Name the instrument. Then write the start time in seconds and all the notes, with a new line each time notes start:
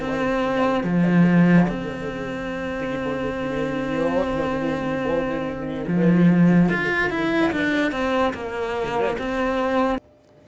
cello
0.00 C4
0.83 F3
1.67 C4
5.87 F3
6.69 F4
7.10 E4
7.52 D4
7.91 C4
8.33 A#3
9.18 C4